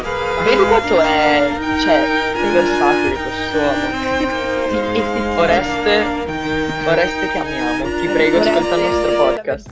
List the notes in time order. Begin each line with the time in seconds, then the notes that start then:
0.00 A#3 G#4 B4 F5
0.43 G#3
0.80 A#3 D4 A#4
1.56 D#4 G5
2.35 D4 F4 G#5
3.15 D#4 G5
3.51 D4
3.90 C4 C5
4.31 A#3
4.69 G#3 F5
5.47 A#3 D4 A#4
6.26 D#3 D#4 G5
7.04 D#4
7.44 G#5
7.82 D4 F4 A#5
8.60 A#3 D5